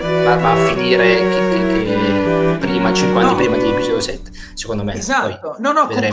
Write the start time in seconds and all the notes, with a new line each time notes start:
0.00 E3 F#4 B4 D5
0.39 G4 C#5 E5
0.73 F#3 F#4 A#4 C#5
1.50 E4
1.85 G3 D4 B4
2.23 E3 G4
2.58 F#3 C#4 A#4
2.65 F#4
2.98 D4
3.18 E4
3.33 B2 D4 B4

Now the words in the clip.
va, va, a finire che, che, che prima, 5 anni no. prima di episodio 7, secondo me. Esatto, Poi no, no, vedremo.